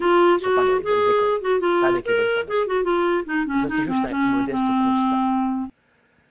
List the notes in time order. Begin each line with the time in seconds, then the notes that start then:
0.00 F4
0.40 F#4
0.82 G#4
1.41 F#4
1.60 F4
2.04 A#4
2.47 G#4
2.66 F#4
2.83 F4
3.25 D#4
3.46 C#4
3.67 D#4
3.86 C4
4.09 C#4
4.49 C4